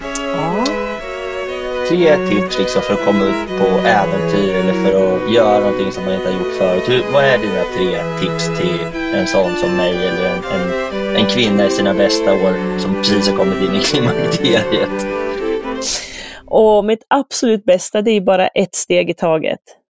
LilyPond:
<<
  \new Staff \with { instrumentName = "violin" } { \time 4/4 \tempo 4 = 121 e''2. dis''4 | cis''4 dis''4 e''4 dis''4 | cis''2 b'2 | dis''1 |
e''2 g''4 a''4 | g''4 f''8 e''8 d''4 c''4~ | c''2 b'4 e''4 | d''4 c''4 b'4 a'8 b'16 c''16 | }
  \new Staff \with { instrumentName = "violin" } { \time 4/4 cis''4 b'4 cis''4. b'8 | ais'8 cis''8 b'4. ais'8 b'4~ | b'4 ais'4 fis'2 | b'1~ |
b'2. d''4~ | d''4 c''4 b'4 g'4 | a'2 g'2 | fis'8 g'8 a'8 fis'8 g'2 | }
  \new Staff \with { instrumentName = "viola" } { \time 4/4 gis'2 fis'2~ | fis'2 e'4 fis'4 | gis'4 fis'8 e'8 dis'2 | fis'2 gis'4 a'8 fis'8 |
gis'2 e'4 f'4 | g'2. e'4~ | e'4 d'2 c'8 b8 | a4 d'2 e'8 c'8 | }
  \new Staff \with { instrumentName = "cello" } { \time 4/4 cis'4 gis4 ais4 b4 | fis4 b8 ais8 gis4 fis4 | e4 fis4 b,2 | b4 a4 gis4 b4 |
e2 e'4 d'8 c'8 | b4 c'4 g4 c'4 | a4 fis4 g4 c4 | d8 e8 fis8 d8 g8 a8 c'8 a8 | }
>>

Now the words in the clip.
Ja, Tre tips liksom för att komma ut på äventyr eller för att göra någonting som man inte har gjort förut. Hur, vad är dina tre tips till en sån som mig eller en, en, en kvinna i sina bästa år som precis har kommit in i klimakteriet? och mitt absolut bästa det är bara ett steg i taget.